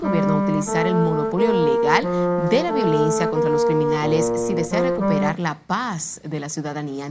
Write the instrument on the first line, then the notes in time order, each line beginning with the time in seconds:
bassoon
0.02 G3
0.65 A3
1.37 A#3
2.01 F3
2.67 A3
3.32 A#3
4.00 A#2
4.70 F3
4.99 G3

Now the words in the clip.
gobierno a utilizar el monopolio legal de la violencia contra los criminales si desea recuperar la paz de la ciudadanía.